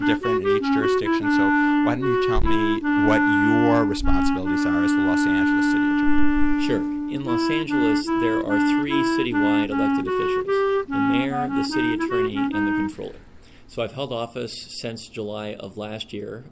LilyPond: \new Staff \with { instrumentName = "clarinet" } { \time 4/4 \tempo 4 = 149 d'8 fis'8 g'8 cis'8 fis'8 e'8 d'4~ | d'4 fis'4 e'4 d'4~ | d'2 cis'4 d'4~ | d'1~ |
d'2 e'4 d'4 | e'4 d'4 e'4 d'4 | cis'4 fis'4 g'4 cis'4 | b8 cis'8 dis'8. e'16 fis'8 cis'8 dis'4 | }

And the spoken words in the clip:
different in each jurisdiction. So, why don't you tell me what your responsibilities are as the Los Angeles city attorney? Sure. In Los Angeles, there are three citywide elected officials the mayor, the city attorney, and the controller. So I've held office since July of last year.